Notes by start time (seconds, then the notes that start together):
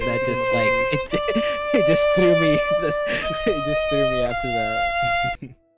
0.00 C5
1.10 D5
3.21 D#5
4.30 F5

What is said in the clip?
it that just like it, it just threw me, it just threw me after that.